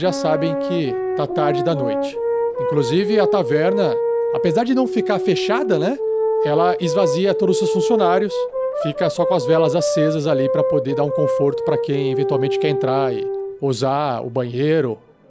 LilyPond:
\new Staff \with { instrumentName = "horn" } { \time 4/4 \tempo 4 = 141 cis'2 fis'4 f'4 | cis'4 ais'4 b'8 ais'8 gis'4 | ais'2. fis'4~ | fis'2 a'2 |
b'4 a'2~ a'8 b'8 | c''8 d''16 e''16 d''8 c''8 b'4 d''4 | c''4. ais'8 c''4 ais'4 | g'1 | }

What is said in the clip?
já sabem que tá tarde da noite. Inclusive a taverna, apesar de não ficar fechada, né? Ela esvazia todos os seus funcionários fica só com as velas acesas ali para poder dar um conforto para quem eventualmente quer entrar e usar o banheiro.